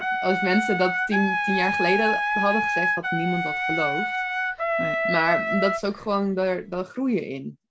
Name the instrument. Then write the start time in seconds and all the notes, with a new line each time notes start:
trumpet
0.00 F#5
1.10 G#5
3.02 F#5
4.58 E5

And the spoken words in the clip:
als mensen dat tien, tien jaar geleden hadden gezegd, had niemand dat geloofd. Nee. Maar dat is ook gewoon, daar, daar groeien in.